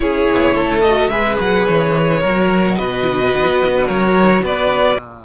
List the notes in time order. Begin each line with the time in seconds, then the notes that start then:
0.00 C#4 E4 G#4 C#5
0.31 B3
0.54 A3 A4
0.80 F#4 D#5
1.08 G#3 G#4 B4 E5
1.40 F#3 F#5
1.66 E3 C#5
2.20 F#3 F#4 A#4
2.75 B2 B4 D#5
3.34 B3
3.86 F#3 A#4 C#5
4.42 B3 B4 D5